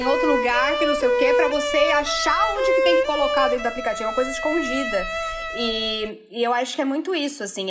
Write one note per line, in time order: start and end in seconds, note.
0.00 0.50 B4
0.52 1.01 D5
1.01 1.51 B4
1.51 2.02 D5
2.05 2.55 E5
2.55 3.04 C5
3.04 3.55 D5
3.58 6.10 E5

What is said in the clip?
em outro lugar, que não sei o que, para você achar onde que tem que colocar dentro do aplicativo. É uma coisa escondida. E, e eu acho que é muito isso, assim.